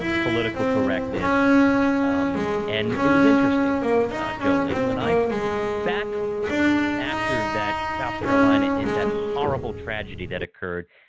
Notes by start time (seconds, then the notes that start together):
0.00 E4
0.54 C4
1.21 C#4
2.34 G#3
2.96 C#4
3.82 A#3
4.11 D#4
4.40 C#4
4.71 C4
5.01 A#3
5.30 G#3
6.49 D4
7.05 D#4
8.24 C#4
8.84 G#3